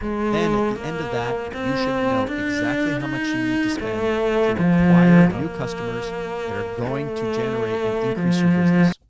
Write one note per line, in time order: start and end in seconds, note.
0.01 0.75 G#3
0.75 1.51 A#3
1.53 2.27 C4
2.27 3.00 D4
3.00 3.76 D#4
3.80 4.56 A3
4.58 5.30 F3
5.30 6.82 A#3
6.88 8.16 A3
8.16 8.92 F3